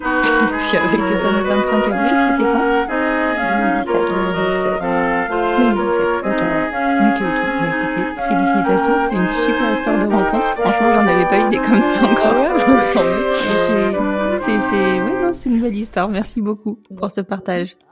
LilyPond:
<<
  \new Staff \with { instrumentName = "flute" } { \time 4/4 \tempo 4 = 125 b'2 cis''4 dis''4 | f''4 fis''4 dis''4 f''4 | cis''4 dis''4 f''2 | cis''4 dis''4 f''4 gis''4~ |
gis''4 f''4 g''4 gis''4~ | gis''4 g''4 f''4 g''4 | gis''4 g''4 f''4 dis''8 d''8 | dis''4 d''4 c''2 | }
  \new Staff \with { instrumentName = "oboe" } { \time 4/4 fis'4 gis'4 ais'4 b'8 ais'8 | gis'4 ais'4 gis'2 | ais'2 a'4 c''4 | ais'4 gis'2.~ |
gis'2 ais'4 c''4~ | c''4 ais'8 c''8 d''2 | c''2 d''4 c''4~ | c''4 b'4 g'2 | }
  \new Staff \with { instrumentName = "clarinet" } { \time 4/4 dis'4. e'4 fis'4. | cis'2 dis'4 cis'8 dis'8 | f'4 fis'4 c'4 f'4~ | f'4 dis'4 cis'4 dis'8 cis'8 |
dis'4 cis'2 dis'4~ | dis'8 f'8 g'8 a'8 ais'8 gis'8 g'8 f'8 | dis'8 f'8 g'4 gis'8 g'4. | gis'8 f'8 d'8 dis'16 f'16 dis'2 | }
  \new Staff \with { instrumentName = "bassoon" } { \time 4/4 b8 ais8 gis4 fis4 b4 | cis'4 ais4 c'4 cis'4 | ais8 gis8 fis4 f4 a4 | ais4 c'4 cis'4 c'4~ |
c'4 cis'4 ais4 gis8 ais8 | c'8 d'8 dis'4 ais4 b4 | c'8 d'8 dis'4 b4 c'4 | f4 g4 c2 | }
>>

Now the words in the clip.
et puis avec et ce fameux 25 avril, c'était quand? 2017. 2017. 2017. Ok. Ouais. Ok, ok. Bah écoutez, félicitations. C'est une super histoire de rencontre. Franchement, j'en avais pas eu des comme ça encore. Ah ouais, bah, tant mieux. c'est, c'est, c'est, ouais, non, c'est une belle histoire. Merci beaucoup pour ce partage.